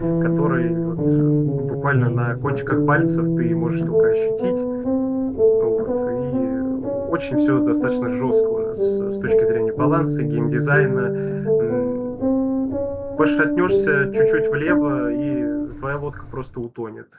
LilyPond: \new Staff \with { instrumentName = "tuba" } { \time 4/4 \tempo 4 = 123 e2 d4 cis4 | b,4 cis8 d8 e2 | a4 b4 c'4 a4 | b4 c'4 cis'4 d'4 |
b4 a4 g4 a4 | d2 g4. a8 | b4 c'4 cis'4 d'4 | g4 a4 d'2 | }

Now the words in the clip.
который вот буквально на кончиках пальцев ты можешь только ощутить. Вот, и очень все достаточно жестко у нас с точки зрения баланса, геймдизайна. Пошатнешься чуть-чуть влево, и твоя лодка просто утонет.